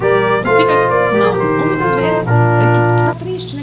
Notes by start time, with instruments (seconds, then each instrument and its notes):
0.00 tuba G3, trombone G4, horn A#4, trumpet D5
0.44 tuba A3, trombone F4, horn C5, trumpet F5
0.67 trumpet D#5
0.89 tuba A#3, trumpet D5
1.11 trombone G4, horn A#4
1.23 trombone G#4
1.33 trombone G4, trumpet C5
1.39 tuba D#3
1.79 tuba F3, trombone F4, horn A4
2.02 trombone D#4
2.25 tuba A#2, trombone D4, horn F4, trumpet A#4